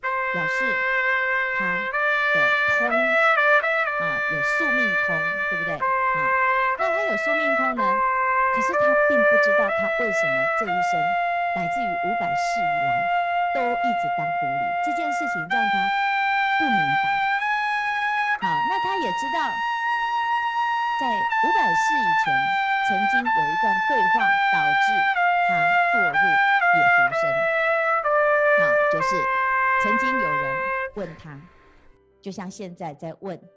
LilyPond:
\new Staff \with { instrumentName = "trumpet" } { \time 4/4 \tempo 4 = 62 c''2 d''4 e''8 d''16 e''16 | d''2 c''4 e''4 | c''4 d''4 e''4 f''4~ | f''1 |
g''2 gis''4 ais''4~ | ais''2 a''4 g''4 | a''4 g''4 f''4 g''8 f''8 | e''4 d''4 c''2 | }